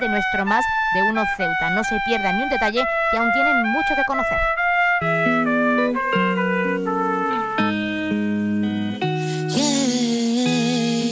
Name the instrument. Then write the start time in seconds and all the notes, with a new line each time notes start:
trumpet
0.00 F#5
0.46 A5
1.14 G5
1.38 F#5
1.83 G5
2.75 E5
3.19 F5
3.64 G5
4.12 E5
4.56 F5
5.00 E5
5.45 D5
5.95 C5
6.36 B4
6.85 A4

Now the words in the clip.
de nuestro más de uno Ceuta. No se pierdan ni un detalle que aún tienen mucho que conocer.